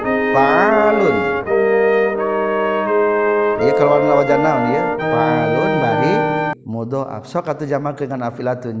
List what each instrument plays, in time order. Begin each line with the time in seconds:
0.00 tuba C4, trombone D#4, horn G#4, trumpet D#5
0.71 tuba C#4, trombone C#4, trumpet F5
1.45 tuba G3, trombone A#3, horn A#4, trumpet D#5
2.14 trombone D#4, trumpet C#5
2.84 tuba G#3, horn G#4, trumpet C5
3.56 tuba A3, horn C5, trumpet F5
4.27 tuba A#3, trombone D4, horn A#4
4.97 tuba D#3, trombone D#4, trumpet G5
5.89 trombone D4